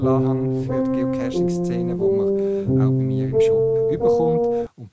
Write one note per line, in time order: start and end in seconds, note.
0.00 0.67 C3
0.68 1.33 C4
1.33 1.99 F3
1.99 2.65 G3
2.66 3.32 C3
3.32 3.98 A3
4.00 4.66 A#3